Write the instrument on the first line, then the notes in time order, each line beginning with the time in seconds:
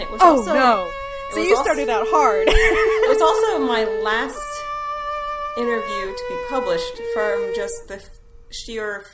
viola
0.00 C#5
1.71 A4
4.34 D5
5.63 C#5
6.07 B4
6.96 A#4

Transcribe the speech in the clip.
it was oh also, no, so you also, started out hard. it was also my last interview to be published from just the sheer